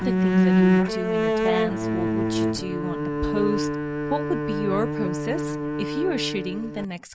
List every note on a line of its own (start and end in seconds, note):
0.00 0.86 F#3
0.86 1.69 A3
1.69 2.54 A2
2.56 6.85 D3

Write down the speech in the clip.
the things that you would do in advance? What would you do on the post? What would be your process if you were shooting the next